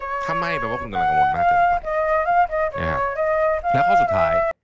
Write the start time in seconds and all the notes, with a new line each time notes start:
0.00 C#5
0.92 F#5
1.34 F5
1.83 D#5
2.25 F5
2.48 D#5
2.71 C#5
3.15 D#5
3.62 F5
4.07 E5